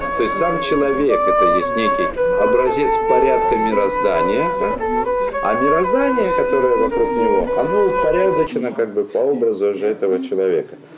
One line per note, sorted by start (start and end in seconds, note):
0.00 1.06 C#5
1.08 1.59 D5
1.59 2.12 C#5
2.15 2.65 B4
2.65 3.70 A4
3.70 4.76 B4
4.79 5.04 A4
5.04 5.30 B4
5.32 5.83 C#5
5.83 6.89 B4
6.90 7.43 A#4
7.45 8.47 B4